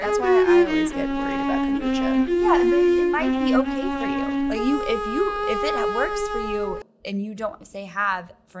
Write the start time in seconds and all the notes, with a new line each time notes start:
0.01 G#4
0.23 F#4
0.45 F4
0.66 D#4
0.92 C#4
1.80 C4
2.27 F4
3.19 C4
3.64 C#4
4.55 G#4